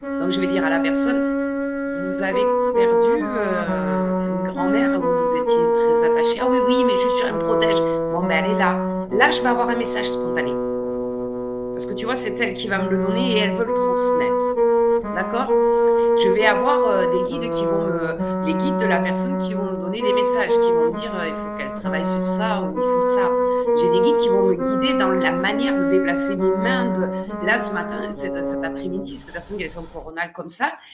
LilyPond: \new Staff \with { instrumentName = "bassoon" } { \time 4/4 \tempo 4 = 66 cis'2~ cis'8 b8 ais8 gis8 | fis4 cis'8 b8 ais4 b4 | e4 fis4 b,2~ | b,2 fis4 b4 |
ais8 gis8 ais4 b4 e4 | fis2 b8 ais8 gis4 | fis4 b4 ais4 c'4 | cis'4 fis4 gis4 cis4 | }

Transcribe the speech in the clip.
Donc, je vais dire à la personne, vous avez perdu euh, une grand-mère où vous étiez très attaché. Ah oui, oui, mais juste, elle me protège. Bon, ben, elle est là. Là, je vais avoir un message spontané. Parce que tu vois, c'est elle qui va me le donner et elle veut le transmettre. D'accord? Je vais avoir euh, des guides qui vont me, les guides de la personne qui vont me donner des messages, qui vont me dire euh, il faut qu'elle travaille sur ça ou il faut ça. J'ai des guides qui vont me guider dans la manière de déplacer mes mains. De là ce matin, cet, après-midi, cette personne qui avait son coronal comme ça,